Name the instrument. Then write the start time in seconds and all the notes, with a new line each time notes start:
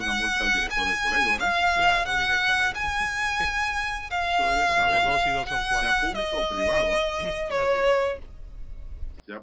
violin
0.00 F#5
0.70 G#5
1.39 F5
2.05 F#5
2.74 G#5
4.10 F5
5.46 F#5
6.14 D#5
7.50 C#5